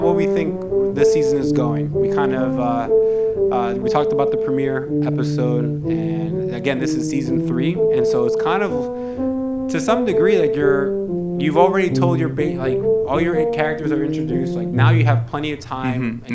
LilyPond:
\new Staff \with { instrumentName = "tuba" } { \time 4/4 \tempo 4 = 126 g4 fis8 g8 a4 d4 | g4 c'4 a4 g4 | a2~ a16 d4.~ d16~ | d16 e4 fis4 dis4 e8.~ |
e16 a2 b4 c'8.~ | c'8. b8 a4 g4 f8.~ | f16 g8. c4 f8 g8 a8 f8 | ais4 dis4 f4 ais,4 | }